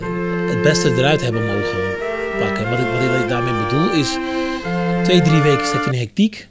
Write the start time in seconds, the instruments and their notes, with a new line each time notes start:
0.01 cello F3, viola F4 A4, trumpet C5
1.31 cello A#3, viola A#4, trumpet D5
1.98 cello A3, viola G4, trumpet E5
2.32 cello G3
2.63 cello A3, viola F4 C5, trumpet F5
3.28 cello A#3, viola D5, trumpet G5
3.96 cello C4, viola E4 C5
4.62 cello F3, viola A4, trumpet F5
5.27 cello D4, viola D5